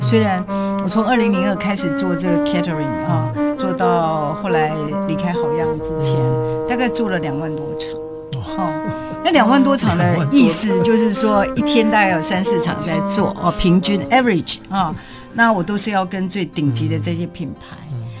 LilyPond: \new Staff \with { instrumentName = "bassoon" } { \time 4/4 \tempo 4 = 135 gis4 g4 gis8 ais8 c'8 gis8 | cis'4 d'4 dis'4. d'8 | c'8 ais8 gis4 ais8 gis8 g4 | ais4 dis2.~ |
dis2. dis'4~ | dis'4 g4 gis2 | ais4 c'4 d'4 dis'4 | ais8 gis8 g4 gis4 cis4 | }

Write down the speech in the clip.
虽然 我从二零零二开始做这个 catering 啊，做到后来离开好样之前，大概做了两万多场。哦，那两万多场的意思就是说，一天大概有三四场在做哦，平均 average 啊、哦，那我都是要跟最顶级的这些品牌，嗯、